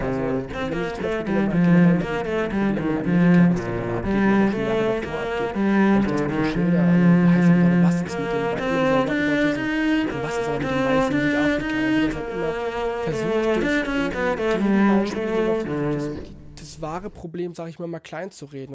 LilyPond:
\new Staff \with { instrumentName = "cello" } { \time 4/4 \tempo 4 = 119 c4 c'8 ais8 a8 g8 f4 | ais8 a8 g8 dis8 f4 ais,4 | g4 a4 ais4 g4 | d8 dis8 f2. |
ais4 c'4 d'4 dis'4 | ais4 c'4 d'4 dis'4 | ais2 a4 d'8 cis'8 | b8 a8 g4 a4 d4 | }